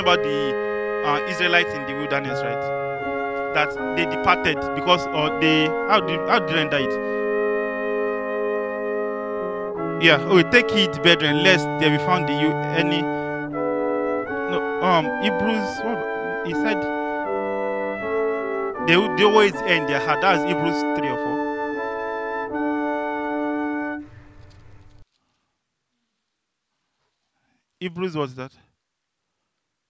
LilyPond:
<<
  \new Staff \with { instrumentName = "trumpet" } { \time 4/4 \tempo 4 = 80 dis''2. f''4~ | f''4 fis''4 f''2 | dis''1~ | dis''4 e''2 fis''4~ |
fis''2 e''4 fis''4 | g''2 fis''4 e''4~ | e''4 d''4 a''4 fis''4 | a''2 fis''2 | }
  \new Staff \with { instrumentName = "horn" } { \time 4/4 c''2. cis''4 | gis'2. ais'4~ | ais'4 gis'2.~ | gis'2 a'2~ |
a'2 gis'4 a'4 | b'4 a'2 b'4 | a'8 g'8 fis'4 a'2~ | a'1 | }
  \new Staff \with { instrumentName = "trombone" } { \time 4/4 gis'1 | cis'4 dis'4 cis'2~ | cis'4 c'2.~ | c'4 cis'2 d'4~ |
d'2 b4 cis'4 | d'4 e'4 d'2 | cis'4 d'4 e'4 d'4~ | d'4 e'4 d'2 | }
  \new Staff \with { instrumentName = "tuba" } { \time 4/4 gis2. cis4 | cis'4 c'4 cis'4 ais4 | fis4 gis2.~ | gis8 fis8 e4 a4 d4~ |
d4 d'2 cis'4 | b4 cis'4 d'4 g4 | a4 b4 cis'4 d'4~ | d'4 cis'4 d'2 | }
>>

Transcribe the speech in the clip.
about the uh, Israelites in the wilderness, right? That they departed because, or they, how did, how did they it? Yeah, oh, take heed, brethren, lest there be found in you any. No, um, Hebrews, what, he said, they, they always end their heart. That's Hebrews 3 or 4. Hebrews was that?